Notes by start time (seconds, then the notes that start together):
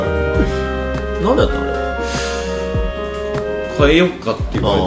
0.00 D#4 G4 A#4 D#5
0.47 C4 C5
0.96 G#3 G#4
1.44 C#4 C#5 F5
1.72 C4
1.94 A#3 A#4
2.19 G#3
2.43 F#3 D#5
2.94 G#3 G#4
3.41 G#2 C5
3.67 F#4